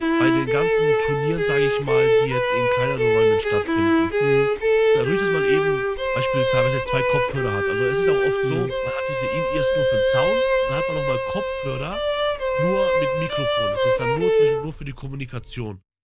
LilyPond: \new Staff \with { instrumentName = "violin" } { \time 4/4 \tempo 4 = 131 e'4 a'2 gis'4 | a'4 b'4. a'4 gis'8 | e'4 gis'4 a'4 g'4~ | g'4 c''2 b'4 |
g'2. c''4~ | c''1~ | c''2 d''4 c''4~ | c''4 d''4 c''8 ais'8 a'4 | }